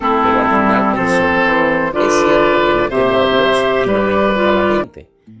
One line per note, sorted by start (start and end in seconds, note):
0.00 0.49 A3
0.00 1.93 C4
0.00 0.94 E4
0.00 0.96 A4
0.50 0.97 G3
0.94 1.44 F3
0.94 1.91 A4
0.94 1.93 C5
1.44 1.93 E3
1.93 2.89 D3
1.93 2.89 F4
1.93 2.90 B4
1.93 2.90 D5
2.89 3.85 C3
2.89 4.35 G4
2.89 3.86 C5
2.89 3.87 E5
3.85 4.82 G3
3.85 4.83 B4
3.85 4.84 D5
4.35 4.83 F4